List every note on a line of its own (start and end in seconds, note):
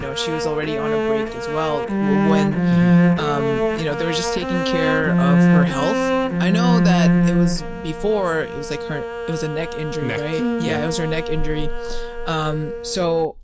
0.00 0.62 A#3
0.66 1.27 A3
1.27 1.87 A#3
1.87 2.51 G3
2.54 3.17 F3
3.17 3.79 A3
3.79 4.40 A#3
4.40 5.04 C4
5.04 5.67 F3
5.69 6.30 C4
6.30 7.56 F3
7.57 13.25 A#3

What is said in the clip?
know, she was already on a break as well. w- When, um, you know, they were just taking care of her health. I know that it was before. It was like her. It was a neck injury, Neck. right? Yeah, it was her neck injury. Um, so